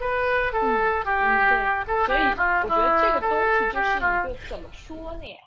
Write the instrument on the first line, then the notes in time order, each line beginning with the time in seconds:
oboe
0.00 B4
0.52 A4
1.05 G4
1.87 A4
2.08 G4
2.37 F4
2.68 E4
3.21 A4
3.74 G4
4.00 F4